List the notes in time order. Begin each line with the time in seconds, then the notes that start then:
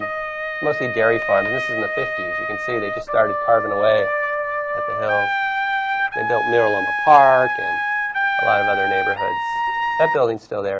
0.00 D#5
3.07 D5
5.08 G5
6.11 G#5
8.14 G5
9.16 A#5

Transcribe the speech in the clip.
It's mostly dairy farms, and this is in the 50s. You can see they just started carving away at the hills. They built Miraloma Park and a lot of other neighborhoods. That building's still there.